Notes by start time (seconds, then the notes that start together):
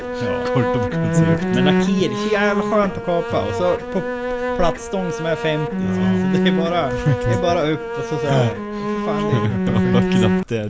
0.00 B3
0.91 E3
1.40 F#3
1.86 G#3
2.86 A#3
3.80 B3
4.76 A#3
5.71 F#3
6.68 B3
7.60 A#3
8.55 G#3
9.49 F#3